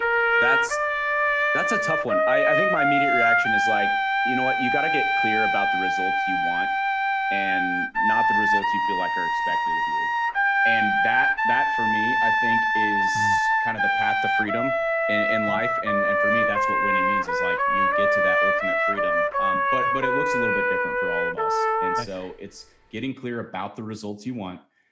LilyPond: \new Staff \with { instrumentName = "trumpet" } { \time 4/4 \tempo 4 = 87 ais'4 d''2 dis''4 | f''4 g''2.~ | g''2.~ g''8 a''8~ | a''8 ais''2~ ais''8 g''4~ |
g''8 a''2.~ a''8 | g''4 e''2 d''4 | c''4 b'8 cis''8 d''4 e''8 d''8 | cis''4 b'2 a'4 | }